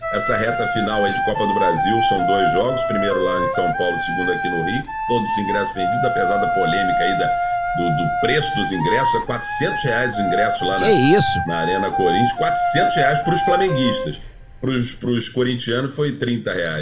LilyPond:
\new Staff \with { instrumentName = "flute" } { \time 4/4 \tempo 4 = 136 e''4 f''4 g''4 a''4 | g''4 f''4 e''4 c''4 | f''8 g''2~ g''8 a''4~ | a''4 f''2.~ |
f''2. g''8. gis''16 | ais''4 gis''2 f''4 | g''2 gis''4 g''4 | f''2 g''4 c''4 | }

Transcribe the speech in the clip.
Essa reta final aí de Copa do Brasil, são dois jogos, primeiro lá em São Paulo, segundo aqui no Rio, todos os ingressos vendidos, apesar da polêmica aí da, do, do preço dos ingressos, é 400 reais o ingresso lá na, na Arena Corinthians, 400 reais para os flamenguistas. Para os corintianos foi 30 reais.